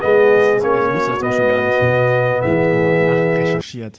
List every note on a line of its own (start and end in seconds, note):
0.00 0.62 G#3
0.00 0.60 B3
0.00 0.90 G#4
0.00 0.60 D#5
0.61 1.19 A#3
0.61 1.20 C#4
0.61 1.22 C#5
0.92 2.42 F#4
1.19 1.79 B3
1.19 3.60 B3
1.19 2.41 D#5
1.80 2.40 B2
2.41 3.61 E3
2.41 3.61 G#4
2.41 3.61 E5